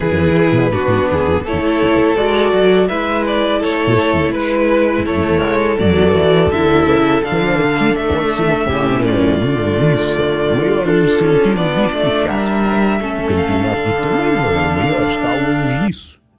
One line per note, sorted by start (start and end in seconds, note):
0.00 0.71 E3
0.00 0.71 E4
0.00 0.72 G#4
0.00 1.44 B4
0.71 1.45 B3
0.71 1.43 D4
0.71 1.09 F#4
1.11 1.43 G#4
1.43 2.16 A3
1.43 2.16 E4
1.43 2.88 A4
1.43 2.16 C#5
2.16 2.52 G#3
2.16 2.88 F#4
2.16 2.88 D5
2.52 2.89 F#3
2.88 3.62 G#3
2.88 5.79 E4
2.88 3.59 B4
2.88 3.24 E5
3.26 3.62 D5
3.59 4.34 A3
3.59 4.31 A4
3.59 4.31 C#5
4.31 5.06 G#3
4.31 5.04 B4
4.31 5.05 B4
5.05 5.41 A3
5.05 8.66 A4
5.05 5.78 C#5
5.41 5.77 G#3
5.78 6.14 F#3
5.78 6.52 F#4
5.78 6.50 D5
6.14 6.50 E3
6.50 6.85 D3
6.50 7.23 E4
6.50 7.23 E5
6.85 7.21 C#3
7.23 7.96 D3
7.23 8.68 D4
7.23 7.95 F5
7.95 8.69 A3
7.95 9.04 E5
8.66 9.41 A2
8.66 9.39 C#4
8.66 9.02 G4
9.05 12.27 F4
9.05 10.85 D5
9.39 10.84 D3
9.39 10.83 A3
10.84 11.20 D4
10.84 13.01 D4
10.84 11.56 A4
11.21 11.56 C#4
11.56 11.92 B3
11.56 12.28 D5
11.93 12.29 A3
12.27 13.00 G3
12.27 12.99 A#4
12.27 13.36 E5
13.00 13.72 A3
13.00 13.73 C#4
13.00 15.88 A4
13.36 15.88 F5
13.74 15.17 D3
13.74 15.88 D4
15.17 15.88 D4